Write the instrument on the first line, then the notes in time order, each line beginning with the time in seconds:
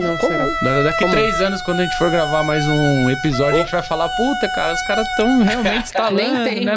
violin
0.00 E5
1.45 F#5
3.31 E5
3.67 F#5